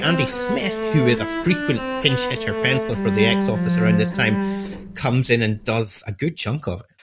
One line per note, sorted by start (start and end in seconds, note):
0.00 0.29 C4
0.30 0.59 B3
0.59 1.17 A3
1.17 1.47 E4
1.48 1.76 D4
1.76 2.05 C4
2.06 2.34 B3
2.34 2.93 A3
2.93 3.52 G3
3.52 4.11 F3
4.12 4.71 G3